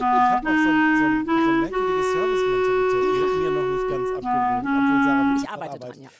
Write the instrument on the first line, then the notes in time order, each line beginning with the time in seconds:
clarinet
0.00 B3
0.42 D#4
1.25 E4
1.70 F#4
4.21 B3
4.62 C#4